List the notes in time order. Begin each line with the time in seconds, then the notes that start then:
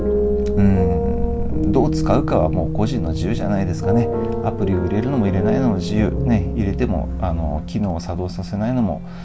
0.00 G#3
0.73 A#3
1.51 D#3
3.81 A#3
4.60 F#3
5.36 G#3
6.13 C#3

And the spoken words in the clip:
うんどう使うかはもう個人の自由じゃないですかね。アプリを入れるのも入れないのも自由。ね入れてもあの機能を作動させないのも、